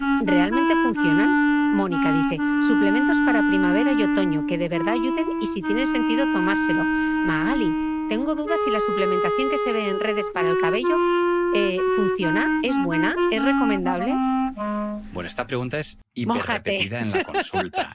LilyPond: \new Staff \with { instrumentName = "clarinet" } { \time 4/4 \tempo 4 = 128 cis'8 d'8 e'4 d'2 | cis'4 d'2.~ | d'2 e'2 | dis'1~ |
dis'2 gis'2~ | gis'2 fis'4 f'4~ | f'4 fis'4 dis'4 cis'8 dis'8 | f'8 cis'4 c'16 ais16 c'4 gis4 | }